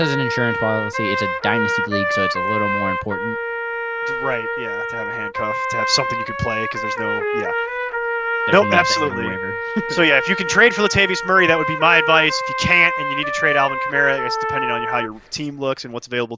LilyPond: \new Staff \with { instrumentName = "trumpet" } { \time 4/4 \tempo 4 = 127 ais'2 c''4 ais'4 | d''4 c''4. ais'4.~ | ais'2.~ ais'16 c''8.~ | c''4~ c''16 cis''4 c''8 ais'8 gis'8 ais'16~ |
ais'16 b'8 ais'4. c''4 ais'8.~ | ais'1 | c''4 ais'4 c''2 | d''4 c''8 ais'8 a'2 | }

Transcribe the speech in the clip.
as an insurance policy, it's a dynasty league, so it's a little more important. Right, yeah, to have a handcuff, to have something you could play because there's no, yeah. There's Nope, nothing on the absolutely. so yeah, if you can trade for Latavius Murray, that would be my advice. If you can't and you need to trade Alvin Kamara, I guess depending on how your team looks and what's available